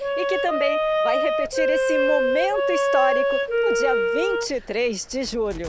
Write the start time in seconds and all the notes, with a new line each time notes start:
0.00 C#5
0.47 D#5
1.52 C5
2.50 C#5
3.48 A#4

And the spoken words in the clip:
e que também vai repetir esse momento histórico no dia 23 de julho.